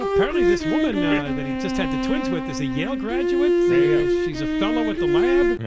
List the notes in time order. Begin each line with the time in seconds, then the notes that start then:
0.00 G4
0.31 F4
0.60 D#4
0.93 D4
1.24 C4
3.09 F4
4.33 D#4
4.96 F4